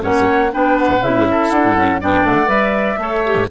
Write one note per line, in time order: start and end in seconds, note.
0.00 0.53 A#3
0.00 0.49 C#4
0.00 0.51 C#5
0.00 0.51 F#5
0.51 0.99 B3
0.51 1.01 D4
0.51 1.27 B4
0.51 0.78 G5
0.78 1.02 F#5
0.99 1.48 C#4
0.99 2.00 E4
0.99 1.50 E5
1.31 2.00 A4
1.50 1.76 D4
1.50 1.99 F#5
1.76 2.00 C#4
2.00 2.24 B3
2.00 2.46 D4
2.00 2.99 D5
2.00 2.26 G5
2.24 2.47 A3
2.24 2.48 F#5
2.46 2.96 G3
2.46 2.95 B4
2.46 3.46 E5
2.97 3.46 A3
2.97 3.24 A4
2.97 3.47 C#5
3.25 3.47 G4